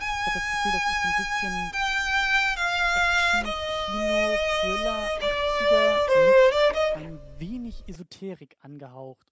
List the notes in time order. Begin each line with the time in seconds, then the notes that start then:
0.00 G#5
1.72 G5
2.56 F5
3.44 D#5
5.21 D5
6.08 C5
6.51 D5
6.73 D#5